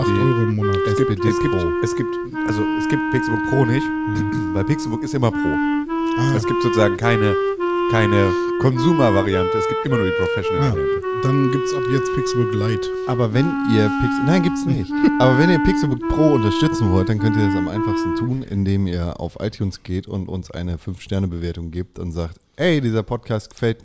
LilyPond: \new Staff \with { instrumentName = "clarinet" } { \time 4/4 \tempo 4 = 105 f'4 g'4 f'2 | dis'1~ | dis'4~ dis'16 d'4 e'4 f'8.~ | f'16 g'4 f'2 e'8.~ |
e'16 a'4 ais'4 a'8 g'8 fis'8.~ | fis'2.~ fis'16 cis'8.~ | cis'2 d'2 | e'2 d'4 e'4 | }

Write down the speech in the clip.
8 Euro im Monat. SPD es gibt, Pro. Es gibt, also es gibt Pixelbook Pro nicht, weil Pixelbook ist immer Pro. Es gibt sozusagen keine, keine Consumer-Variante, es gibt immer nur die Professional-Variante. dann gibt es ab jetzt Pixelbook Lite. aber wenn ihr Pixel, nein, gibt's nicht. aber wenn ihr Pixelbook Pro unterstützen wollt, dann könnt ihr das am einfachsten tun, indem ihr auf iTunes geht und uns eine 5-Sterne-Bewertung gebt und sagt, ey, dieser Podcast gefällt